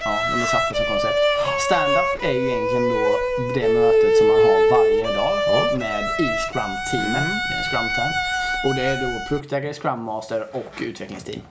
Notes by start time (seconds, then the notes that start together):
0.00 E5
0.73 D5
1.44 C#5
2.19 B4
3.60 A4
5.04 D5
5.80 E5
6.52 F#5